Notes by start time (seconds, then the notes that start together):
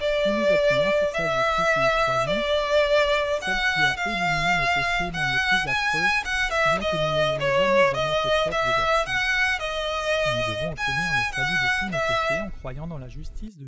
0.00 D5
1.13 E5
2.27 D5
3.41 F#5
3.96 F5
5.13 F#5
5.67 G#5
6.24 F#5
6.50 E5
6.81 D#5
7.40 C#5
7.94 D#5
8.51 E5
9.05 F#5
9.59 D#5
10.77 G#5
11.32 F#5
11.92 E5